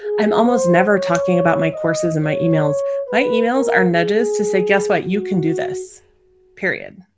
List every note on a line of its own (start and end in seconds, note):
0.00 0.44 G#4
0.44 0.87 C5
0.87 1.72 C#5
1.72 2.16 D#5
2.20 3.06 C#5
3.06 3.50 B4
3.53 3.90 A#4
3.90 5.00 G#4
5.01 5.89 F#4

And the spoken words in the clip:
I'm almost never talking about my courses in my emails. My emails are nudges to say, guess what? You can do this, period.